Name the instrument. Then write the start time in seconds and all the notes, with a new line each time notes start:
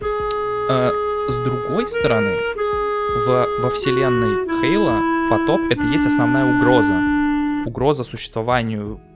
clarinet
0.01 G#4
1.91 A#4
2.55 G#4
3.82 F#4
4.46 E4
5.75 D4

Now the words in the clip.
А, с другой стороны, в, во вселенной Хейла потоп— это есть основная угроза. Угроза существованию